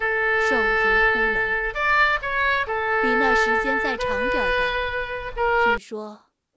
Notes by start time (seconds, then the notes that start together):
0.00 A4
1.74 D5
2.21 C#5
2.67 A4
3.98 B4
5.36 A#4